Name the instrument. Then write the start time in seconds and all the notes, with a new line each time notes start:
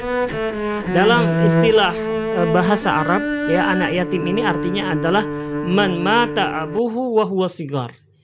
cello
0.00 B3
0.31 A3
0.53 G#3
0.86 F#3
1.13 E3
1.71 A3
2.81 D4
3.96 D3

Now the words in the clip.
Ya. Dalam istilah e, bahasa Arab, ya anak yatim ini artinya adalah man mata abuhu wa huwa sigar.